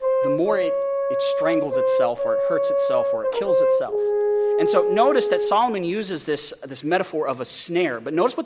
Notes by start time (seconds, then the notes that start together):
0.00 C5
0.44 C#5
1.70 C5
2.15 C#5
3.22 C5
3.33 A#4
3.44 C5
3.88 G#4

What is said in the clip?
the more it, it strangles itself or it hurts itself or it kills itself. And so notice that Solomon uses this, this metaphor of a snare, but notice what